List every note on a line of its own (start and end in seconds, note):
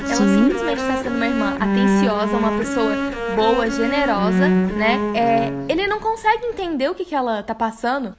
0.00 0.51 C#4
0.51 0.76 A#3
0.76 1.02 C4
1.06 1.59 C#4
1.59 2.10 G3
2.10 2.62 G#3
2.63 3.12 C#4
3.12 3.38 A#3
3.40 3.66 C4
3.66 4.16 C#4
4.16 4.68 F#3
4.69 5.19 G#3
5.19 5.71 C#3